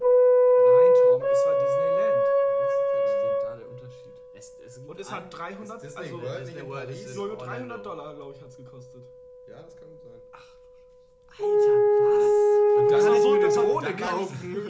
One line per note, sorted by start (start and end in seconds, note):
0.00 1.20 B4
1.20 3.59 C#5
3.59 11.39 B4
11.39 13.79 G#4